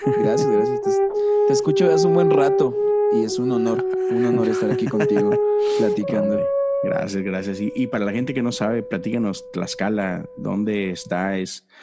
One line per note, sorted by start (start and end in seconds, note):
0.01 0.83 G#4
0.83 1.10 G4
1.10 1.63 G#4
1.63 2.70 G4
2.70 3.25 G#4
3.27 4.90 F#4
4.90 5.99 G#4
6.00 7.09 C#5
7.09 11.45 B4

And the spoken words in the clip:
gracias, gracias. Te, escucho hace un buen rato y es un honor, un honor estar aquí contigo platicando. Gracias, gracias. Y, para la gente que no sabe, platícanos Tlaxcala, ¿dónde está? Es,